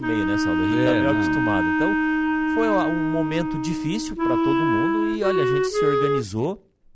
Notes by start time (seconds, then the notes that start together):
0.00 D#4
4.16 E4
5.19 F#4
5.70 G#4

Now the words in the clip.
meio, né, Saulo? A gente está é, meio não. acostumado. Então, foi um momento difícil para todo mundo e olha, a gente se organizou